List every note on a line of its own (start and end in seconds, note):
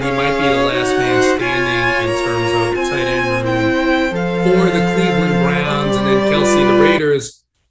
0.00 0.69 C#4
0.00 0.70 G#4
0.00 1.04 C#5
0.00 0.68 F5
0.69 1.37 D#4
0.69 1.38 F#4
0.69 1.39 F#5
1.05 1.39 C5
1.38 3.42 F4
1.38 2.04 F4
1.38 2.74 C#5
1.38 2.06 G#5
2.04 2.72 A#3
2.04 2.74 A#5
2.74 4.11 C4
2.74 6.32 C5
2.74 3.42 G#5
3.43 4.11 E4
3.43 4.13 G5
4.11 5.64 F3
4.11 5.64 A4
4.11 5.64 F5
5.64 6.99 G3
5.64 6.34 G4
5.64 6.99 D5
6.33 6.99 F4
6.33 6.99 B4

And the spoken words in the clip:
He might be the last man standing in terms of tight end room for the Cleveland Browns. And then Kelce, the Raiders.